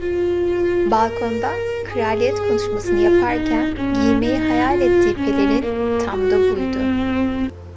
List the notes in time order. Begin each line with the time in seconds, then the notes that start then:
0.00 F4
0.94 A#4
1.90 G#4
2.84 F4
3.27 D#4
3.77 C#4
4.22 D#4
4.69 F4
5.16 C#4
5.62 A#3
6.12 F#4
6.56 C4